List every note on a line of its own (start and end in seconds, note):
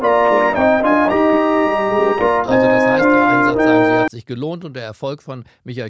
0.00 0.55 A#3
0.00 0.52 F4
0.00 0.52 D5
0.00 0.55 A#5
0.52 0.82 C4
0.52 0.79 D#4
0.52 2.16 D#5
0.52 0.82 G5
0.82 1.09 D4
0.82 1.09 F4
0.82 1.09 G#5
1.09 1.65 D#4
1.09 2.18 G4
1.09 2.45 A#5
1.65 1.89 G3
1.89 2.16 G#3
2.17 2.46 A#3
2.17 2.46 F4
2.17 2.45 D5
2.46 2.99 C4
2.46 3.01 D#4
2.46 3.28 C5
2.46 2.98 G#5
2.98 3.53 D4
2.98 3.54 F4
2.98 3.53 F5
3.29 4.08 A#4
3.54 4.08 D#4
3.54 4.08 G5